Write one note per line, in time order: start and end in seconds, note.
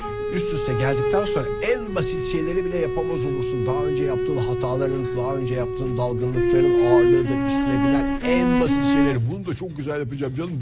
0.00 1.87 G#4
1.87 6.32 F#4
6.34 7.24 F4
7.24 8.18 C#4
8.22 8.66 B3
8.66 9.13 C#4